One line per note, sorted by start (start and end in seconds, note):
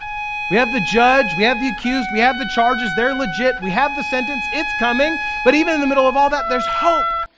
0.00 1.82 G#5
1.83 3.61 F#5
3.61 6.34 G#5
6.36 7.26 E5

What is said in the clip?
We have the judge, we have the accused, we have the charges, they're legit, we have the sentence, it's coming. But even in the middle of all that, there's hope.